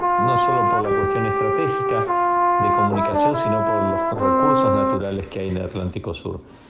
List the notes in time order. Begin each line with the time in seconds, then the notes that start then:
0.00 F4
0.84 G4
2.07 F4
2.94 E4
3.12 D4
3.32 E4
4.18 C4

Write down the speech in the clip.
no solo por la cuestión estratégica de comunicación, sino por los recursos naturales que hay en el Atlántico Sur